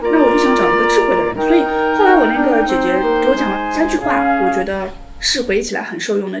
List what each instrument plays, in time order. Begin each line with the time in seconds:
0.00 bassoon A#3, clarinet F4, oboe D5, flute A#5
1.34 bassoon D#3, clarinet D#4, oboe A#4, flute G5
2.01 bassoon D#4
2.34 bassoon D4
2.67 bassoon C4, oboe C5
3.02 bassoon A#3
3.33 bassoon G#3, flute G#5
3.98 bassoon C#3, clarinet C#4, oboe G#4, flute F5